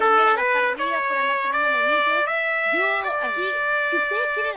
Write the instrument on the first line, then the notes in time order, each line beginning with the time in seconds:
trumpet
0.00 A4
0.36 B4
0.78 C#5
1.52 D5
2.26 E5
3.03 D5